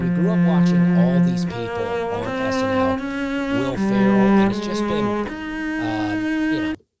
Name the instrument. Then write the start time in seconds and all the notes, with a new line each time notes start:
cello
0.00 F3
1.49 A#3
2.24 C4
2.98 C#4
3.76 G3
4.51 G#3
5.28 D#4